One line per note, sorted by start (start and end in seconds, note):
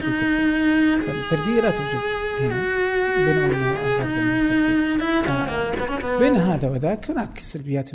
0.00 1.00 D#4
1.01 2.50 G#4
2.50 3.50 F#4
3.53 3.76 G4
3.76 4.01 G#4
4.01 4.99 D#4
4.99 5.24 E4
5.26 5.48 C#4
5.48 5.73 A#3
5.79 5.88 B3
5.88 6.00 C#4
6.01 6.51 B3